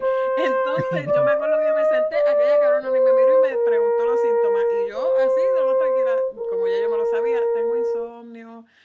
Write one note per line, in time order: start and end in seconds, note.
0.00 1.05 C5
1.06 1.40 D5
1.40 2.10 D#5
2.12 2.83 D5
2.83 3.51 C5
3.51 4.92 A#4
4.94 6.35 C5
6.37 8.10 A#4